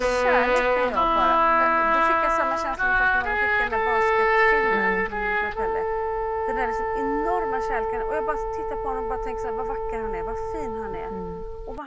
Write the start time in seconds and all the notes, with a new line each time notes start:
0.00 B3
0.94 E4
2.77 F#4
3.24 G#4
3.70 A4
5.10 G#4
5.55 A4